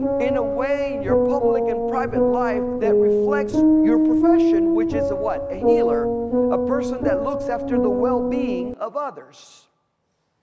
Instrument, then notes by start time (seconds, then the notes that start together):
tuba
0.00 C#4
1.08 B3
1.39 A#3
2.14 B3
2.80 G#3
3.53 D#4
4.20 E4
4.91 C#4
5.61 A#3
6.30 B3
7.02 C#4
7.70 B3